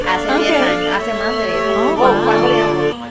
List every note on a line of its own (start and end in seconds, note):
0.00 0.98 D4
0.00 1.46 A4
0.00 0.98 D5
0.00 0.97 F5
0.97 1.96 A3
0.97 1.96 C#5
0.97 1.95 E5
1.50 1.98 G4
1.95 2.93 D3
1.95 2.93 F4
1.95 2.93 A4
1.95 2.93 D5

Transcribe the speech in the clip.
Hace Ok. 10 años, hace más de 10 años. Oh, Wow, wow. ¿Cuánto tiempo?